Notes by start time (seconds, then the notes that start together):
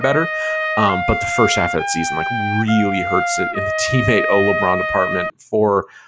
0.00 D#5
0.88 F5
1.77 G5
2.67 F5
3.54 D#5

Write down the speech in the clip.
better. Um, but the first half of that season like really hurts it in the teammate O LeBron department for